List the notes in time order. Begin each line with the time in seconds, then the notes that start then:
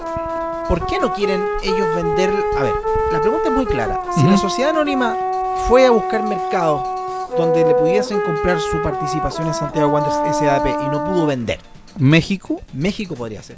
0.00 E4
0.80 F#4
1.21 G#4
1.66 A4
2.01 G#4
2.82 A4
3.64 G#4
3.85 F#4
4.05 F4
4.85 F#4
7.29 B3
8.11 G#4
8.89 F#4
9.33 E4
9.72 D4